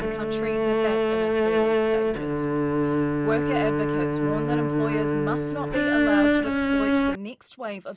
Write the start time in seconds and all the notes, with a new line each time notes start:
0.00 A3
2.15 D3
5.73 D4
6.43 C#4